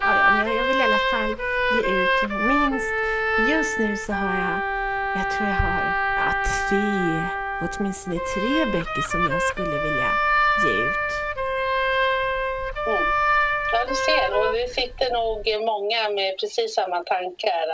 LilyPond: \new Staff \with { instrumentName = "oboe" } { \time 4/4 \tempo 4 = 132 g'4 c''2 b'4 | c''4 d''4 a'2~ | a'4 g'2.~ | g'1~ |
g'2 c''4. dis''8 | d''8 c''8 d''2.~ | d''4 c''2. | d''2~ d''8 c''4 b'8 | }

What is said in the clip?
Ja, ja, men jag vill i alla fall ge ut minst, just nu så har jag, jag tror jag har ja, tre, åtminstone tre böcker som jag skulle vilja ge ut. Mm. Ja, du ser. Och det sitter nog många med precis samma tankar.